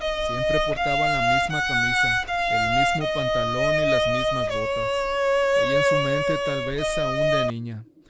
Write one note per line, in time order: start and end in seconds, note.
0.00 0.75 D#5
0.76 1.49 F5
1.49 2.24 F#5
2.27 3.00 F5
3.00 4.49 D#5
4.49 6.74 C#5
6.77 7.50 D#5